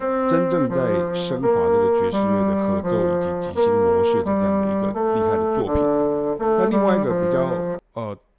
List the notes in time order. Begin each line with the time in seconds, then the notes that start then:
0.00 C4
0.69 F3
1.41 A#3
2.11 G3
2.82 F3
3.55 A#3
4.24 G3
4.93 A3
5.65 D3
6.39 A3
6.70 G3
7.08 F3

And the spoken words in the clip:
真正在升华这个爵士乐的合奏以及即兴模式的这样的一个厉害的作品。那另外一个比较呃